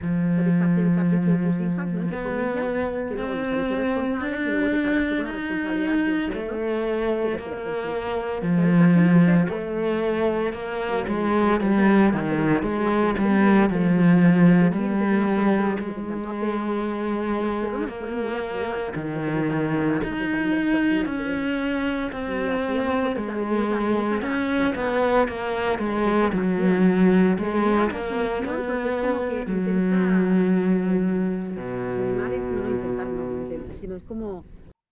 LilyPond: \new Staff \with { instrumentName = "cello" } { \time 4/4 \tempo 4 = 57 f2 b4 c'4 | d'4 dis'4 a4 ais4 | f4 a4 ais8 gis8 g8 dis8 | gis8 g8 f4 g4 gis4~ |
gis4 ais4 dis4 dis'4 | cis'4 c'4 gis4 cis'8 b8 | ais8 gis8 fis4 gis8 ais8 b4 | fis2 b,2 | }